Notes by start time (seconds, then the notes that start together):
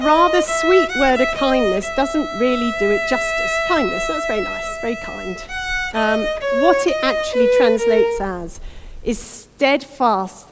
0.00 D#5
0.47 E5
0.88 F#5
1.15 E5
1.34 D#5
1.82 E5
5.47 F#5
5.94 D#5
6.41 C#5
6.87 D#5
7.32 B4
7.77 A#4